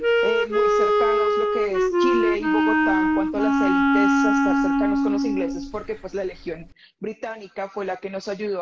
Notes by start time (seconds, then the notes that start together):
0.00 A#4
0.49 G#4
1.70 F#4
1.90 F4
2.39 D#4
3.32 C#4